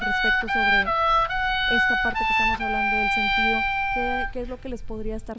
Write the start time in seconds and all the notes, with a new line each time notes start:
0.00 F#5
0.47 G5
0.85 E5
1.28 F#5
2.14 A5
2.59 G5